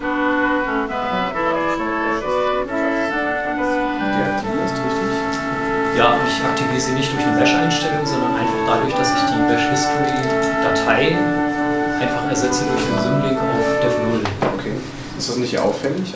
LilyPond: <<
  \new Staff \with { instrumentName = "flute" } { \time 4/4 \tempo 4 = 135 b'2 e''4. d''8 | cis''4 d''4 e''4 fis''4~ | fis''4 g''4 e''2~ | e''1 |
fis''4. g''8 a''2 | g''4 fis''2 e''4~ | e''4 fis''2.~ | fis''4 e''4. d''4. | }
  \new Staff \with { instrumentName = "oboe" } { \time 4/4 fis'2 b'4 a'8 gis'8 | a'4 b'4 a'2 | b'2 a'2~ | a'1~ |
a'2. cis''4 | d''4 a'2.~ | a'1 | b'2 a'2 | }
  \new Staff \with { instrumentName = "clarinet" } { \time 4/4 d'4. cis'8 b4 e'4~ | e'4 fis'4 e'4 d'4~ | d'2 cis'2~ | cis'1 |
d'2 e'2 | d'2. cis'4~ | cis'4 d'2.~ | d'2 cis'4 fis'4 | }
  \new Staff \with { instrumentName = "bassoon" } { \time 4/4 b4. a8 gis8 fis8 e4 | a4 b4 cis'4 d'4 | b4 g4 a2~ | a1 |
d'2 cis'4 a4 | b8 cis'8 d'4 d4 a4~ | a4 d'4 d4 d'8 cis'8 | b8 a8 g4 a4 d4 | }
>>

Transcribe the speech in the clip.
Ich eine Frage zur Bash-History. Du sagtest am Anfang, dass du die deaktivierst, richtig? Ja, ich aktiviere sie nicht durch eine Bash-Einstellung, sondern einfach dadurch, dass ich die Bash-History-Datei einfach ersetze durch einen Symlink auf dev0. Okay. Ist das nicht auffällig?